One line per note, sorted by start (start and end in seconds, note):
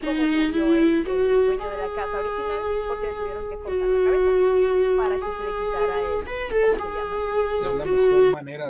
0.02 0.52 D#4
0.52 1.04 E4
1.06 1.58 F#4
1.59 3.67 G#4
3.67 5.21 F#4
5.21 6.26 G#4
6.26 6.51 B4
6.51 6.77 A4
6.78 7.83 G#4
7.85 8.34 F#4